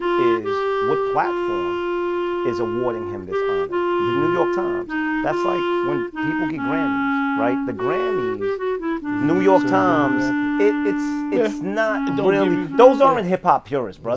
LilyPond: \new Staff \with { instrumentName = "clarinet" } { \time 4/4 \tempo 4 = 147 f'4 g'2 f'4~ | f'1 | g'4 f'2. | dis'4 f'2 dis'4 |
cis'2. fis'4~ | fis'8 g'8 fis'8 e'8 d'2~ | d'1~ | d'4 cis'4 d'4 cis'4 | }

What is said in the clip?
is what platform is awarding him this honor. The New York Times. That's like when people get Grammys, right? The Grammys, New York Times. It, it's it's Yeah. not really. you- those yeah. aren't hip hop purists, bro.